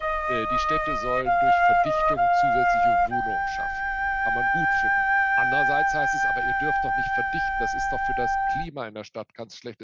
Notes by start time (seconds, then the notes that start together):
0.00 D#5
1.24 F5
1.84 D#5
2.16 F5
3.10 G5